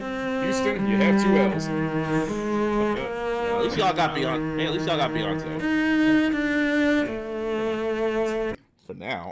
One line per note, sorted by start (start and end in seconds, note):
0.00 0.74 C4
0.77 1.51 G3
1.53 2.27 D#3
2.27 2.97 G#3
2.97 3.71 A#3
3.75 5.59 D#3
5.59 6.32 D#4
6.32 7.06 D4
7.06 8.55 A3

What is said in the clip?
Houston, you have two L's. At least y'all got Beyonce. Hey, at least y'all got Beyonce Yeah. for now. for now.